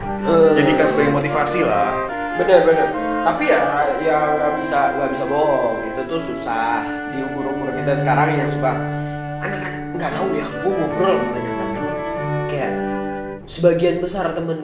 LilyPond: <<
  \new Staff \with { instrumentName = "flute" } { \time 4/4 \tempo 4 = 143 g'8 a'8 ais'4 c''4 d''4 | dis''4 f''4 g''4 f''4 | g''1~ | g''2~ g''8 e''4 fis''8~ |
fis''1~ | fis''1 | e''4 d''2 cis''4 | d''2 b'2 | }
  \new Staff \with { instrumentName = "flute" } { \time 4/4 d'4 g'4. f'4. | c''4 ais'8 gis'8 g'4 c''4 | d''4 c''2.~ | c''2~ c''8 a'4.~ |
a'1~ | a'1~ | a'4. gis'8 a'2~ | a'2 g'2 | }
  \new Staff \with { instrumentName = "cello" } { \time 4/4 ais8 c'8 d'4 c'4 ais8 d'8 | g'4 f'4 dis'2 | d'4 e'2.~ | e'2.~ e'8 d'8~ |
d'1~ | d'1 | cis'4 d'8 e'8 fis'4 e'4 | d'8 e'8 fis'4 d'2 | }
  \new Staff \with { instrumentName = "double bass" } { \time 4/4 g2 a4 ais4 | c'4 d'4 dis'4 a4 | b4 c'2.~ | c'2~ c'8 cis'4 d'8~ |
d'2~ d'8 d4.~ | d1 | a4 b4 a4. g8 | fis4 d4 g2 | }
>>